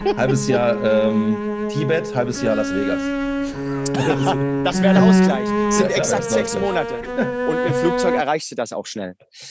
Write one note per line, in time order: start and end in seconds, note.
0.00 2.34 G#3
2.35 3.52 C#4
3.53 4.71 C#3
4.73 5.30 F#3
5.30 5.86 G#3
5.86 7.03 A#3
7.05 8.21 B3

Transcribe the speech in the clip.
halbes Jahr ähm, Tibet, halbes Jahr Las Vegas. das wäre ein Ausgleich. Das sind ja, exakt sechs Monate. Und mit dem Flugzeug erreichst du das auch schnell.